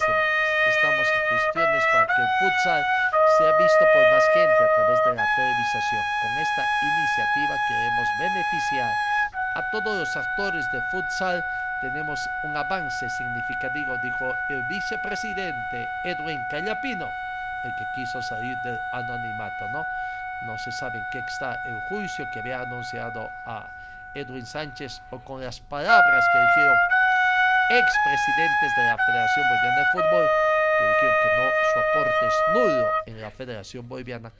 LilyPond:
\new Staff \with { instrumentName = "trumpet" } { \time 4/4 \tempo 4 = 58 dis''4. e''8 fis''4 dis''4~ | dis''4 gis''2.~ | gis''4 fis''2.~ | fis''1~ |
fis''1~ | fis''1~ | fis''4 f''4 fis''4 gis''4 | fis''4 dis''2. | }